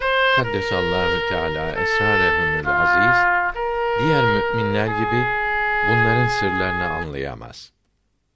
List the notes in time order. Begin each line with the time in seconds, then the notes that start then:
0.00 C5
0.43 A#4
1.74 A4
2.64 F4
3.55 A#4
4.85 G#4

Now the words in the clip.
kaddesallahu teala esrarehumül aziz diğer müminler gibi bunların sırlarını anlayamaz.